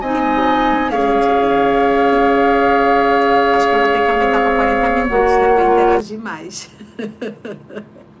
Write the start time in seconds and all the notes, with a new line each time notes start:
0.00 C4 D#4 D#5 G#5
0.90 C#4 G#4 C#5 F5
4.18 C4
5.07 A#3 F#4 F#5
5.54 F4